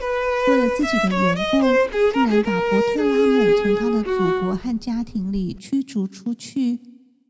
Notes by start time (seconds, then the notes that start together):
0.00 B4
0.82 E5
1.10 C#5
1.36 D#5
1.61 C5
1.92 G#4
2.13 A#4
2.30 G#4
2.44 A#4
2.97 G#4
4.05 F#4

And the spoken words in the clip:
为了自己的缘故，竟然把伯特拉姆从他的祖国和家庭里驱逐出去，